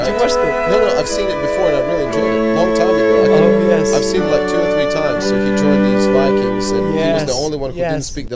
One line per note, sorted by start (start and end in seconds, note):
0.00 2.10 G#3
0.00 1.05 B3
0.00 2.11 B4
0.00 1.03 E5
1.06 4.15 E4
1.06 2.11 D5
2.11 3.14 A3
2.11 5.21 A4
2.11 4.17 C#5
3.14 4.18 G3
4.15 5.21 F#3
4.15 7.26 D4
4.15 5.21 D5
5.21 7.28 G3
5.21 7.28 G4
5.21 7.28 B4